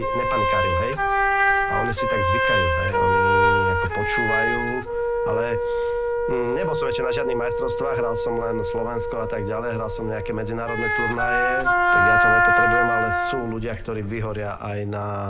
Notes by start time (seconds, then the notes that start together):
0.00 C5
0.95 G4
1.97 C5
2.92 A#4
3.89 G#4
4.85 A#4
10.65 G#4
11.16 F#4
11.63 F4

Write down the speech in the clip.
nepanikáril, hej. A oni si tak zvykajú, hej. Oni ako počúvajú, ale mm, nebol som ešte na žiadnych majstrovstvách, hral som len Slovensko a tak ďalej, hral som nejaké medzinárodné turnaje, tak ja to nepotrebujem, ale sú ľudia, ktorí vyhoria aj na,